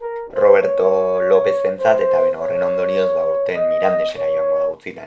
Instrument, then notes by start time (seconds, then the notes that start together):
horn
0.00 A#4
0.34 C5
0.59 C#5
1.77 C5
2.37 C#5
3.54 D#5
4.15 C#5